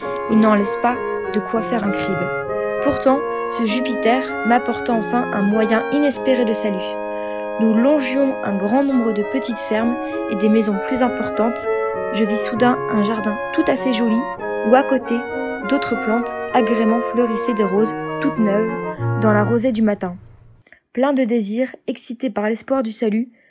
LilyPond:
<<
  \new Staff \with { instrumentName = "trumpet" } { \time 4/4 \tempo 4 = 98 cis''2. f''4 | dis''4 cis''4 dis''4 f''8 fis''8 | gis''4 g''4 gis''2~ | gis''2~ gis''8 e''4 gis''8~ |
gis''4. fis''4 e''4 dis''8~ | dis''8 cis''4 gis''4 ais''4 gis''8~ | gis''8 fis''4 f''4 dis''4. | cis''8 c''8 cis''4 c''4 ais'4 | }
  \new Staff \with { instrumentName = "horn" } { \time 4/4 gis'4 ais'4. c''8 cis''4 | c''4 ais'4 gis'2~ | gis'4 ais'4 c''2~ | c''2~ c''8 gis'4 cis''8~ |
cis''4. dis''4. cis''4 | c''8 gis'4 cis''2 c''8~ | c''8 ais'4 gis'8 ais'4 c''4 | ais'2 a'4 f'4 | }
  \new Staff \with { instrumentName = "trombone" } { \time 4/4 f'2 fis'4 gis'4~ | gis'8 fis'8 f'4 dis'4 cis'4~ | cis'8 c'8 cis'4 dis'2~ | dis'2~ dis'8 cis'8 dis'8 e'8 |
fis'8 gis'4 a'8 gis'4 a'4 | gis'16 fis'16 f'2 fis'8 f'8 dis'8~ | dis'8 cis'8 dis'8 f'8 fis'4 f'4~ | f'4 fis'8 dis'8 c'8 cis'16 dis'16 cis'4 | }
  \new Staff \with { instrumentName = "tuba" } { \time 4/4 cis'8 c'8 ais8 gis8 fis8 f8 dis8 cis8 | gis4 ais4 c'4 cis'4 | f4 ais4 gis2~ | gis2~ gis8 cis'4. |
dis'8 e'8 cis'4 c'8 cis'8 a8 fis8 | gis8 cis4 cis'4 fis4 gis8~ | gis8 ais8 c'8 cis'8 c'8 ais8 a4 | ais4 dis4 f4 ais,4 | }
>>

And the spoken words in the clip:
ils n'en laissent pas de quoi faire un crible. Pourtant, ce Jupiter m'apporta enfin un moyen inespéré de salut. Nous longions un grand nombre de petites fermes et des maisons plus importantes. Je vis soudain un jardin tout à fait joli, où à côté, d'autres plantes agrément fleurissaient des roses toutes neuves dans la rosée du matin. Plein de désir, excité par l'espoir du salut,